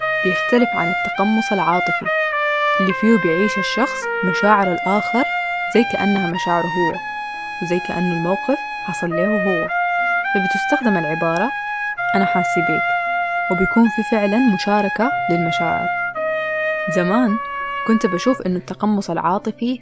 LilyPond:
\new Staff \with { instrumentName = "trumpet" } { \time 4/4 \tempo 4 = 104 dis''4 f''4 g''4 f''8 dis''8 | d''4 c''2 ais'4 | f''2 g''4 ais''4 | gis''2.~ gis''8. dis''16~ |
dis''8. f''4 g''4 gis''4~ gis''16~ | gis''8. f''2.~ f''16 | gis''2 f''2 | dis''2 cis''2 | }